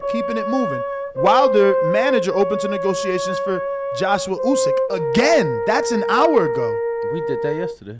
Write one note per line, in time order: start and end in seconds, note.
0.00 1.14 C#5
1.15 2.28 C5
2.28 4.30 C#5
4.35 4.89 C5
4.89 7.77 A#4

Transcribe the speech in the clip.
Keeping it moving. Wilder, manager, open to negotiations for Joshua Usyk. Again, that's an hour ago. We did that yesterday.